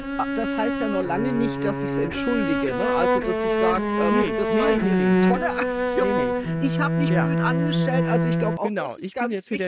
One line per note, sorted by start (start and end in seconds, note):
0.00 1.04 C#4
1.04 2.11 C#3
2.14 2.67 C#4
2.69 3.21 B3
3.21 3.75 A3
3.75 4.26 G#3
4.26 4.80 A3
4.81 5.34 F#3
5.36 6.43 B3
6.44 8.57 E3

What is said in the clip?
das heißt ja noch lange nicht, dass ich es entschuldige. Ne? Also, dass ich sage, ähm, nee, das nee, war jetzt nee, eine tolle Aktion. Ich habe mich ja. blöd angestellt. Also, ich glaube auch, genau, das ist ich ganz bin jetzt wichtig.